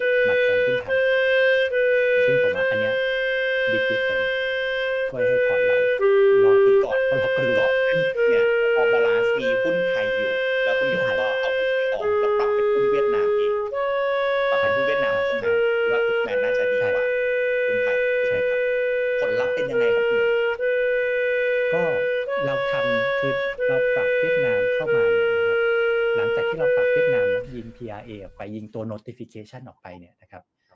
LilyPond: \new Staff \with { instrumentName = "clarinet" } { \time 4/4 \tempo 4 = 70 b'4 c''4 b'4 c''4~ | c''2 b'4 g'4 | c''4. ais'4. c''4~ | c''2 gis'2 |
cis''2 ais'4 b'4~ | b'2. ais'4 | b'2 cis''4. b'8~ | b'4 ais'2 b'4 | }